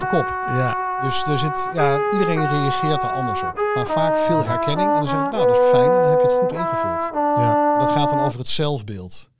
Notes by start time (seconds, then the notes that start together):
0.00 F#4
1.77 G#4
2.36 F#4
3.56 G#4
3.88 D#4
4.46 E4
4.75 D4
5.04 C#4
5.35 B3
6.55 E4
7.13 D4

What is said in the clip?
de kop. Ja. Dus er zit, ja, iedereen reageert er anders op. Maar vaak veel herkenning. En dan zeg ik, nou, dat is fijn, dan heb je het goed ingevuld. Ja. En dat gaat dan over het zelfbeeld.